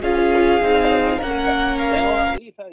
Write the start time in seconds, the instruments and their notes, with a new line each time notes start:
0.00 cello C#4, viola F4, violin G#4 F5
0.61 cello C4, viola D#4
1.17 cello A#3, viola C#4, violin A#4 F#5
1.78 violin F5